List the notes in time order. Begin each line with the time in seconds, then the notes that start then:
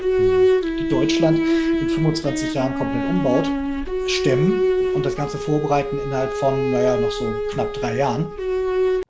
0.00 F#4
0.62 E4
2.25 D#4
2.55 C#4
3.86 F#4
5.16 G#4
8.38 F#4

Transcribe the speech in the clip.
hm. die Deutschland in 25 Jahren komplett umbaut, stemmen und das Ganze vorbereiten innerhalb von, naja, noch so knapp drei Jahren.